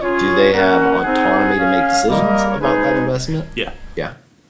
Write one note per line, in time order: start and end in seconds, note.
0.00 0.52 C#3
0.00 0.52 F4
0.00 0.54 G#4
0.00 0.52 C#5
0.52 1.03 A#3
0.52 1.03 C#4
0.52 1.02 F#4
0.52 1.56 F#5
1.02 1.55 C4
1.02 1.54 D#4
1.02 2.05 G#4
1.55 2.05 C#4
1.55 2.07 C#4
1.55 2.09 F5
2.05 2.59 G3
2.05 2.56 A#3
2.05 2.61 A#4
2.05 2.48 D#5
2.49 2.59 C#5
2.59 3.10 G#3
2.59 3.11 D#4
2.59 3.13 G#4
2.59 3.11 B4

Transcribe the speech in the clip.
Do they have autonomy to make decisions about that investment? Yeah. Yeah.